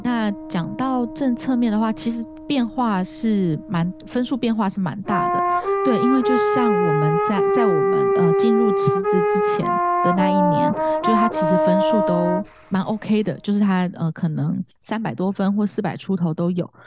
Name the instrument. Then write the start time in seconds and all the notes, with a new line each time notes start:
trombone
0.00 D#4
5.05 F4
5.63 G4
6.21 G#4
7.34 G4
9.03 G#4
9.60 F4
10.16 D4
10.73 D#4
11.02 F4
11.31 D#4